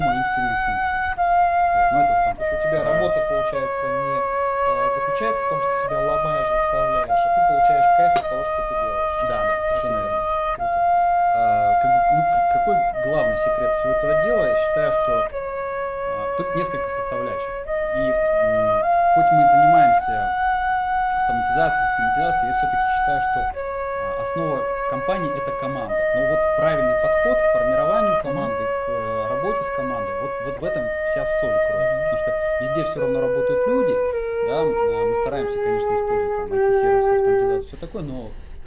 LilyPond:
\new Staff \with { instrumentName = "flute" } { \time 4/4 \tempo 4 = 51 fis''4 f''4 dis''4 cis''4~ | cis''4 dis''4 f''4 dis''4~ | dis''4 f''2 dis''4~ | dis''4 cis''2 dis''4 |
f''4 fis''2. | cis''2 dis''2 | cis''2 dis''2 | b'4 ais'4 gis'4 g'4 | }